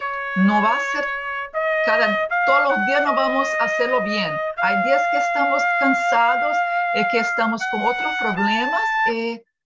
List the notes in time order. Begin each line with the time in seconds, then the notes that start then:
0.00 C#5
1.53 D#5
2.30 F5
2.69 F#5
3.06 D#5
4.56 F5
7.59 F#5
8.36 A5